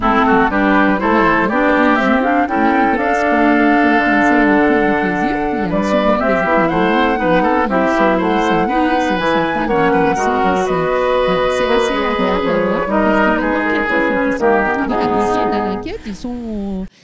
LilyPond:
<<
  \new Staff \with { instrumentName = "flute" } { \time 4/4 \tempo 4 = 121 a'4 b'4 c''4 d''4 | e''8 f''8 g''4 f''2~ | f''4 fis''2~ fis''8 d''8~ | d''8 e''4 fis''2 e''8~ |
e''8 fis''2 gis''4 fis''8~ | fis''4. dis''2~ dis''8~ | dis''4 cis''4 dis''4 b'8 ais'8 | b'4 ais'4 gis'2 | }
  \new Staff \with { instrumentName = "oboe" } { \time 4/4 e'8 fis'8 g'4 a'4 g'4~ | g'4 a'2.~ | a'2.~ a'8 b'8~ | b'8 g'4 c''4 b'8 a'8 g'8~ |
g'8 c''4 b'2 cis''8 | b'8 ais'4 b'2~ b'8~ | b'2 ais'4 gis'4~ | gis'4 g'4 dis'2 | }
  \new Staff \with { instrumentName = "clarinet" } { \time 4/4 c'4 d'4 e'4 d'4 | c'8 d'8 e'4 d'2~ | d'1~ | d'8 c'8 e'4. dis'4 e'8~ |
e'4. dis'4 e'8. dis'16 cis'8~ | cis'8 fis'2.~ fis'8 | gis'2 dis'2 | e'8 cis'8 ais8 b16 cis'16 b2 | }
  \new Staff \with { instrumentName = "bassoon" } { \time 4/4 a4 g4 a4 b4 | c'4 cis'4 d'2 | d2.~ d8 g8~ | g8 c'8 b8 a4 b4 c'8 |
b8 a4 b4 e4 ais8~ | ais8 gis8 fis8 b2 ais8 | gis8 fis8 f4 g4 gis4 | cis4 dis4 gis,2 | }
>>